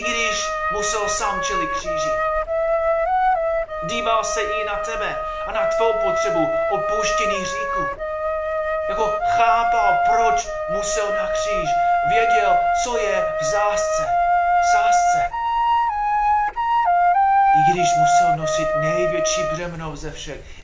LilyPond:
\new Staff \with { instrumentName = "flute" } { \time 4/4 \tempo 4 = 98 dis''2 cis''4 dis''4 | e''4 fis''8 e''8 dis''2~ | dis''4 e''2 dis''4 | cis''4 dis''2 f''4~ |
f''4 dis''2 f''4~ | f''4 dis''2 f''4~ | f''4 ais''4 gis''4 ais''8 f''8 | g''4 f''4 dis''2 | }